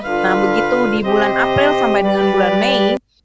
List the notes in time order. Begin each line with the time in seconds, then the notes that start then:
0.00 D3 F4 B4 F5
1.01 C3 G4 C5 D#5
2.00 G3 B4 D5